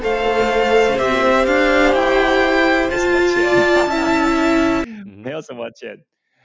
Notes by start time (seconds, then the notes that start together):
0.00 A3 A4 C5 F5
0.98 C4 G4 E5
1.45 D4 F5
1.93 E4 G5
2.89 F4 A5
3.43 D5
3.86 C#4 E4 E5